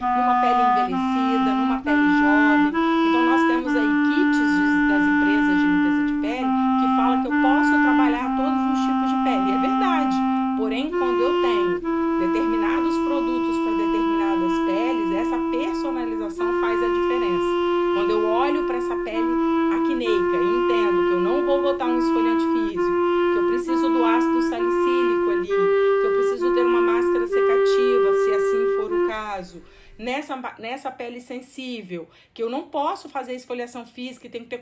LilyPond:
\new Staff \with { instrumentName = "clarinet" } { \time 4/4 \tempo 4 = 66 b4 c'4 d'4 e'4 | d'2. c'4 | d'4 c'2. | f'4 e'2.~ |
e'2 f'2~ | f'4 e'4 f'2 | e'4 f'4 e'4 f'4 | g'4 f'4 g'4.~ g'16 f'16 | }